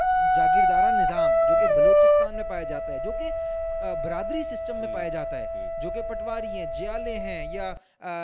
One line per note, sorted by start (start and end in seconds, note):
0.00 1.11 F#5
1.14 1.68 E5
1.68 2.23 D5
2.23 7.77 E5